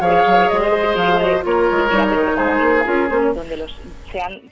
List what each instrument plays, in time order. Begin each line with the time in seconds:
0.00 bassoon F3, clarinet G#4, oboe C#5, flute F5
0.26 bassoon F#3
0.48 bassoon G#3, flute D#5
0.62 oboe C5
0.95 bassoon F3, flute F5
1.19 clarinet F#4, flute D#5
1.40 bassoon A#3, clarinet F4, oboe A#4, flute C#5
1.70 bassoon G#3
1.91 bassoon G3, clarinet D#4
2.13 bassoon D#3
2.36 bassoon G#3, oboe G#4, flute C5
2.60 bassoon A#3
2.84 bassoon C#4, clarinet F4, flute A#4
3.09 bassoon A#3, clarinet C#4, flute C5
3.21 flute C#5